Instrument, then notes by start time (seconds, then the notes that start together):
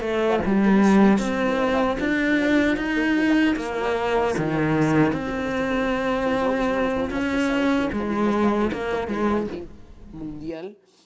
cello
0.00 A3
0.45 G3
1.18 C4
1.99 D4
2.76 D#4
3.56 A#3
4.37 D#3
5.12 C4
7.10 C#4
7.92 G#3
8.72 A#3
9.08 G#3